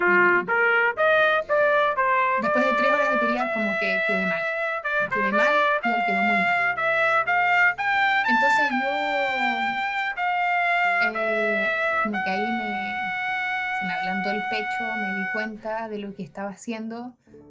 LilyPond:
\new Staff \with { instrumentName = "trumpet" } { \time 4/4 \tempo 4 = 124 f'4 ais'4 dis''4 d''4 | c''4 d''2 e''4~ | e''2 d''8 c''8 d''4 | f''2 e''4 f''4 |
g''4 a''4 g''2~ | g''4 f''2 e''4~ | e''4 fis''2.~ | fis''1 | }